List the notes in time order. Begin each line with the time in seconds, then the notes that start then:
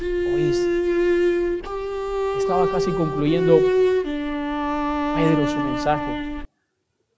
0.00 F4
1.64 G4
3.26 F#4
4.04 D4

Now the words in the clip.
oís. Estaba casi concluyendo Pedro su mensaje.